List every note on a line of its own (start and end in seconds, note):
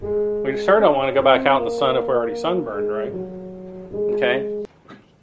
0.01 0.78 G#3
0.78 1.17 C#4
1.18 1.57 C4
1.57 2.72 A#3
2.72 3.11 G#3
3.12 3.90 F#3
3.92 4.65 G#3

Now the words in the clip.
we sure don't want to go back out in the sun if we're already sunburned, right? Okay.